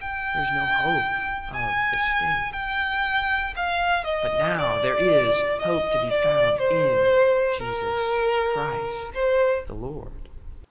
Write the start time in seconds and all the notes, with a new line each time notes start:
0.00 G5
1.53 G#5
2.52 G5
3.56 F5
4.04 D#5
4.58 D5
5.59 D#5
6.09 D5
6.58 C5
7.59 A#4
9.14 C5